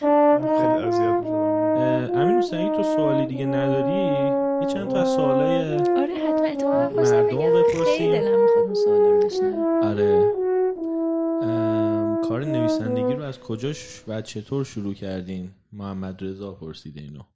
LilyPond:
\new Staff \with { instrumentName = "horn" } { \time 4/4 \tempo 4 = 145 d'4 dis'4 f'4 dis'4~ | dis'4 f'4 dis'2 | cis'2.~ cis'8. c'16~ | c'4.~ c'16 f'4 dis'4 cis'16~ |
cis'8. gis'4 ais'4 b'8 gis'8 ais'16~ | ais'4 gis'4. fis'8 e'4 | gis'4 fis'4 e'2~ | e'2 dis'4 b4 | }